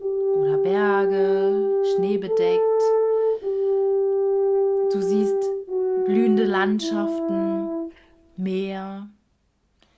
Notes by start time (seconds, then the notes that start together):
0.00 G4
2.26 A4
3.42 G4
5.67 F#4
6.78 E4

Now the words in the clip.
oder Berge, schneebedeckt. Du siehst blühende Landschaften, Meer.